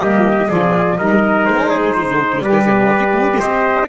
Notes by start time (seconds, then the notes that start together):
0.00 G3 A#3 G4 D#5
0.47 F3 F4 G#4 D5
0.97 G3 D#4 A#4 D#5
1.45 G#3 C5
1.69 G#4
1.93 C5
2.39 G3 G4 B4 D5
3.39 C4 C5 D#5